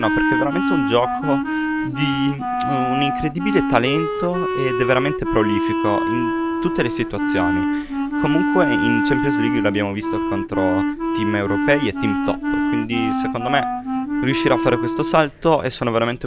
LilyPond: \new Staff \with { instrumentName = "clarinet" } { \time 4/4 \tempo 4 = 126 dis'4 cis'4 b8 cis'8 dis'4 | cis'4 b2 cis'4 | gis'4 fis'2 e'4~ | e'2. d'4~ |
d'8 cis'8 d'2.~ | d'4 e'4 d'4 e'4 | d'4 cis'4 d'4 c'4 | b4 c'8 d'8 e'2 | }